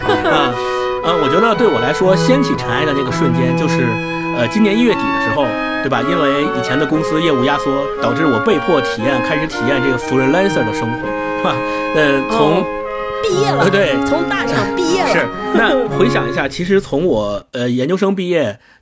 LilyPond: <<
  \new Staff \with { instrumentName = "oboe" } { \time 4/4 \tempo 4 = 117 b'8 cis''8 dis''4 e''4 fis''4 | b'8 cis''8 dis''4 e''8 gis''4.~ | gis''4. a''4 gis''4 e''8~ | e''8 fis''4 dis''2 f''8~ |
f''8 g''4 gis''4 f''4 g''8~ | g''4. gis''2~ gis''8~ | gis''4 dis''4 f''2~ | f''4 dis''2 cis''4 | }
  \new Staff \with { instrumentName = "saxophone" } { \time 4/4 fis'4 b'2.~ | b'1~ | b'4. cis''4 dis''4 cis''8~ | cis''4 dis''8 c''2 cis''8~ |
cis''4. c''4 ais'4.~ | ais'4. c''2~ c''8~ | c''2 cis''4 gis'4 | ais'2 gis'2 | }
  \new Staff \with { instrumentName = "clarinet" } { \time 4/4 dis'8 e'8 fis'4 gis'4 a'4 | gis'4 fis'4 e'2~ | e'2~ e'8 dis'4 gis'8~ | gis'8 a'4 gis'2~ gis'8~ |
gis'8 ais'4 dis'4 f'4 dis'8~ | dis'1~ | dis'4 gis'2 cis'4~ | cis'2 c'4 f'4 | }
  \new Staff \with { instrumentName = "double bass" } { \time 4/4 b2 gis4 dis4 | e4 b,4 e2~ | e8 e'4 cis'4 c'4 cis'8~ | cis'8 fis4 gis2 cis'8~ |
cis'8 ais4 c'4 d'4 dis'8~ | dis'8 dis4 gis2~ gis8~ | gis2 cis4 cis'8 c'8 | ais8 gis8 fis4 gis4 cis4 | }
>>